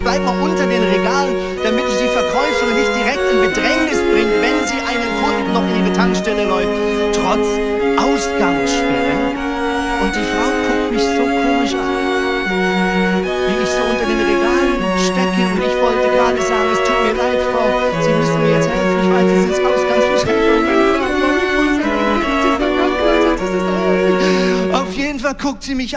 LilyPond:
<<
  \new Staff \with { instrumentName = "violin" } { \time 4/4 \tempo 4 = 77 cis''2 dis''4 f''4 | fis''4 f''2 dis''4~ | dis''2 f''2 | fis''2 f''4 fis''4~ |
fis''4 gis''2 ais''4 | dis''4 e''4 dis''4 cis''4~ | cis''4 d''4 e''4 fis''4 | e''4 d''4 cis''2 | }
  \new Staff \with { instrumentName = "violin" } { \time 4/4 ais'2 b'2 | cis''8 dis''8 gis'4 ais'2 | gis'1 | ais'4 gis'2 fis'4 |
ais'4 dis''4 cis''2 | b'4 cis''4 b'2 | ais'4 b'4 a'8 g'8 fis'4 | b'8 cis''8 fis'8 gis'8 ais'2 | }
  \new Staff \with { instrumentName = "viola" } { \time 4/4 fis'2. gis'4 | fis'8 dis'8 f'8 dis'8 cis'2 | c'2 cis'2~ | cis'4 dis'4 cis'2 |
fis'2 f'4 fis'4~ | fis'2. gis'4 | fis'2 e'4 d'4~ | d'8 cis'8 d'8 e'8 fis'2 | }
  \new Staff \with { instrumentName = "cello" } { \time 4/4 fis2 b4 ais8 gis8 | ais8 c'8 cis'8 c'8 ais8 gis8 fis4 | gis2 cis'4 b4 | ais4 c'4 cis'4 ais4 |
fis4 b4 cis'4 fis4 | b4 ais4 b4 e4 | fis4 b4 cis'4 d'4 | gis8 ais8 b4 fis2 | }
>>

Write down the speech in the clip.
bleib mal unter den Regalen, damit ich die Verkäuferin nicht direkt in Bedrängnis bringt, wenn sie einen Kunden noch in ihre Tankstelle läuft, trotz Ausgangssperre. Und die Frau guckt mich so komisch an wie ich so unter den Regalen stecke und ich wollte gerade sagen, es tut mir leid, Frau, Sie müssen mir jetzt helfen. Ich weiß, es ist Ausgangsbeschränkung und meine Frau hat morgen Geburtstag und ich will das nicht verkacken, weil sonst ist sie sauer auf mich. Auf jeden Fall guckt sie mich